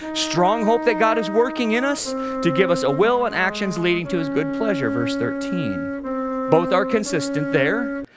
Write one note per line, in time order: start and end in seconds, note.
0.00 2.00 D#4
2.04 3.01 C4
3.01 4.01 G#3
4.02 6.02 C#4
6.02 7.02 C4
7.03 8.03 C#4